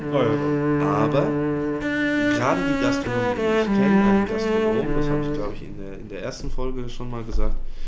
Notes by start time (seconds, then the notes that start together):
0.00 D3
1.81 D4
2.42 C#4
3.07 B3
3.36 A3
3.66 G3
4.27 A3
4.83 D3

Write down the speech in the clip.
Ah ja, dann. Aber gerade die Gastronomie, ich kenne einen Gastronom, das habe ich glaube ich in der, in der ersten Folge schon mal gesagt,